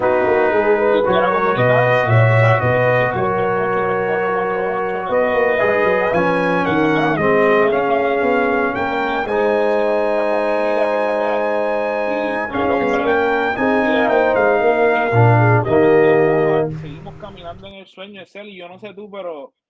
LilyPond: <<
  \new Staff \with { instrumentName = "trumpet" } { \time 4/4 \tempo 4 = 115 b'2 cis''4 dis''4 | e''4 dis''4 cis''2~ | cis''4.~ cis''16 dis''2 gis''16~ | gis''8. fis''4 dis''4 f''4~ f''16~ |
f''8. g''4 gis''2~ gis''16~ | gis''1 | f''4 g''4 gis''4 g''8 f''8~ | f''2 dis''2 | }
  \new Staff \with { instrumentName = "horn" } { \time 4/4 fis'4 gis'8 b'4 ais'8 b'4 | cis''4 b'4 ais'2~ | ais'4.~ ais'16 b'2~ b'16~ | b'8. ais'4 gis'2~ gis'16~ |
gis'8. ais'4 c''2~ c''16~ | c''1 | gis'4 ais'4 gis'8 ais'8 c''4 | ais'4. gis'8 g'2 | }
  \new Staff \with { instrumentName = "trombone" } { \time 4/4 dis'2 fis'2~ | fis'1~ | fis'2~ fis'8. gis'4 cis'16~ | cis'4.~ cis'16 c'4 cis'4~ cis'16~ |
cis'4.~ cis'16 dis'2~ dis'16~ | dis'1 | cis'2 dis'2~ | dis'4 d'4 ais2 | }
  \new Staff \with { instrumentName = "tuba" } { \time 4/4 b8 ais8 gis4 fis4 b,4 | ais,4 b,4 fis2~ | fis4.~ fis16 b8 ais8 gis8 fis8 f16~ | f8. dis4 gis4 cis'4 b16~ |
b8. ais4 gis2~ gis16~ | gis1 | cis'8 b8 ais4 c'4 ais8 gis8 | ais4 ais,4 dis2 | }
>>